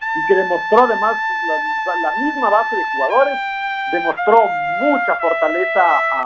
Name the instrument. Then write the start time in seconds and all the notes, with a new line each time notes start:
trumpet
0.00 A5
3.09 G5
4.16 F5
5.20 E5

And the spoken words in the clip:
y que demostró además la, la misma base de jugadores demostró mucha fortaleza